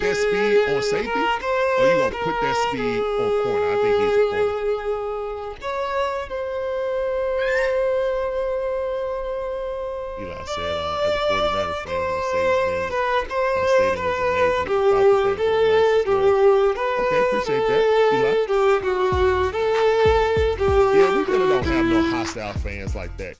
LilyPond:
\new Staff \with { instrumentName = "violin" } { \time 4/4 \tempo 4 = 86 gis'4. ais'8 c''4 ais'4 | gis'1 | cis''4 c''2.~ | c''2. d''4~ |
d''4 c''4. b'8 c''4 | b'4 g'4 a'4 g'4 | b'4 a'4. g'8 fis'4 | a'4. g'4 fis'8 e'4 | }